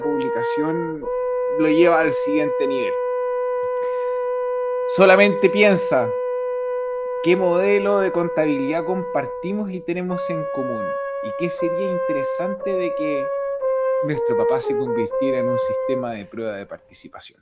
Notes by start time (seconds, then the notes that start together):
0.00 A#4
1.01 B4
10.07 C#5
11.58 C5
12.60 C#5
13.60 C5
14.13 A#4
14.63 G#4
14.86 A#4
15.10 C5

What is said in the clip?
publicación, lo lleva al siguiente nivel. Solamente piensa, ¿qué modelo de contabilidad compartimos y tenemos en común? ¿Y qué sería interesante de que nuestro papá se convirtiera en un sistema de prueba de participación?